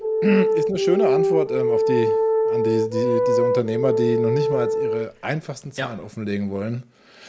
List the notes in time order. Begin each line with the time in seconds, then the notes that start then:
0.00 A4
0.73 G4
1.46 A4
2.90 B4
3.64 A4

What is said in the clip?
ist eine schöne Antwort ähm, auf die an die, die, diese Unternehmer, die noch nicht mal als ihre einfachsten Zahlen ja. offenlegen wollen.